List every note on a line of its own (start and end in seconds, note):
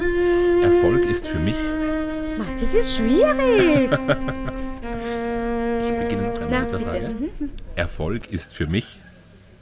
0.00 1.20 F4
1.23 2.43 D#4
2.44 4.82 C4
4.82 7.22 A#3